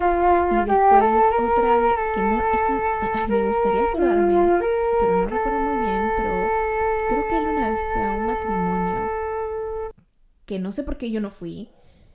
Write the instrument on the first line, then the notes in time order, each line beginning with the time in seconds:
flute
0.00 F4
0.67 G4
1.00 A4
1.30 A#4
1.96 A4
3.29 A#4
3.95 F4
4.60 A#4
5.30 A4